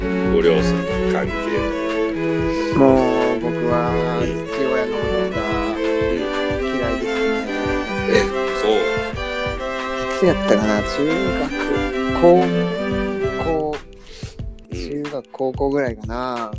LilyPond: <<
  \new Staff \with { instrumentName = "violin" } { \time 4/4 \tempo 4 = 141 fis'4 cis''2 e''8 d''8 | cis''4 b'2 cis''4 | b'2~ b'8 cis''4 d''8~ | d''8 e''4 c''4 d''4 e''8~ |
e''8 f''4 g''2 e''8~ | e''8 f''4 g''4 e''4. | d''4 e''4 f''4 g''8 f''8 | e''4 d''2 e''4 | }
  \new Staff \with { instrumentName = "violin" } { \time 4/4 cis'4 gis'4 a'4 b'4~ | b'8 a'8 gis'4 b'4 a'4 | gis'2~ gis'8 a'4.~ | a'8 b'4 a'4 g'4.~ |
g'8 a'4 g'4 b'4 c''8~ | c''4. d''4 c''4.~ | c''8 d''8 c''2 g'4~ | g'4 a'4 g'2 | }
  \new Staff \with { instrumentName = "viola" } { \time 4/4 a4 cis'4 fis'4 e'4~ | e'1~ | e'2.~ e'8 fis'8~ | fis'8 e'2 d'4 c'8~ |
c'4. d'4 g'4.~ | g'8 a'4 g'2~ g'8~ | g'2 c'4 d'4 | c'4. b16 a16 b4 g4 | }
  \new Staff \with { instrumentName = "cello" } { \time 4/4 fis4 f4 fis4 gis4 | a4 e4 gis4 a4 | e2~ e8 a4 gis8 | fis8 gis4 a4 b4 c'8~ |
c'8 a4 b4 g4 c'8 | b8 a4 b4 c'4. | g4 c'8 b8 a4 b4 | c'4 f4 g4 c4 | }
>>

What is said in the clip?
ご両親との関係とか。あもう僕はうん父親のことがうん。嫌いでしたね。そうなん？いつやったかな？中学、高校、うん中学、高校ぐらいかな。